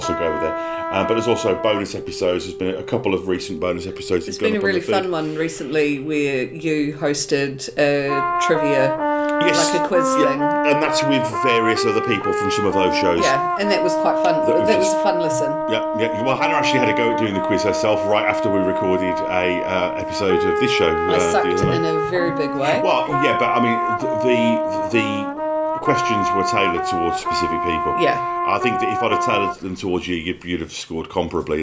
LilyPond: \new Staff \with { instrumentName = "trombone" } { \time 4/4 \tempo 4 = 65 e'2 g'2~ | g'1~ | g'8. f'8 dis'8 d'4 c'8 d'8 dis'16~ | dis'16 f'8 g'8 gis'8 d'8 f'8 dis'4~ dis'16~ |
dis'4.~ dis'16 d'4 dis'4~ dis'16~ | dis'2 gis'2 | cis'8 dis'8 f'4 dis'4 cis'8 dis'8 | f'4 fis'8 f'4. fis'8 f'8 | }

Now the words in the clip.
So go over there. Uh, but there's also bonus episodes. There's been a couple of recent bonus episodes. It's been a really fun one recently where you hosted a trivia, Yes, like a quiz yeah, thing. and that's with various other people from some of those shows. Yeah, and that was quite fun. That That, was was just- a fun listen. Yeah, yeah. Well, Hannah actually had a go at doing the quiz herself right after we recorded a uh, episode of this show. I uh, sucked the in a very big way. Well, yeah, but I mean, th- the the questions were tailored towards specific people. Yeah. I think that if I'd have tailored them towards you, you'd, you'd have scored comparably.